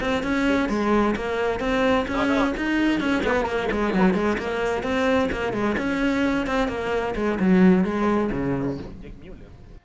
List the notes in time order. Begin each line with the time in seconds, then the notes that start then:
0.00 C4
0.23 C#4
0.68 G#3
1.15 A#3
1.59 C4
2.07 C#4
2.57 D#4
3.00 C#4
3.23 B3
3.45 A#3
3.71 G#3
3.93 F#3
4.13 G#3
4.38 A#3
4.83 C4
5.31 A#3
5.53 G#3
5.77 C#4
6.46 C4
6.68 A#3
7.15 G#3
7.40 F#3
7.84 G#3
8.32 C#3